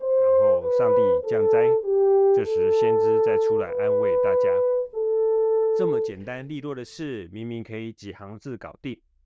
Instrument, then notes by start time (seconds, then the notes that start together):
horn
0.00 C5
0.61 B4
1.23 A4
1.83 G4
2.43 A4
3.67 B4
4.93 A4